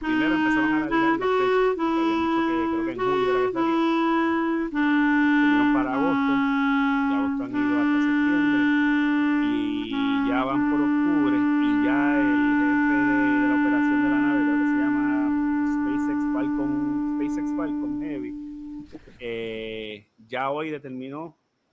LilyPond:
\new Staff \with { instrumentName = "clarinet" } { \time 4/4 \tempo 4 = 102 dis'4. e'8 fis'4 e'4~ | e'4 fis'4 e'2 | d'2 cis'2~ | cis'8. d'2.~ d'16~ |
d'8. cis'4 d'2~ d'16~ | d'1~ | d'1~ | d'1 | }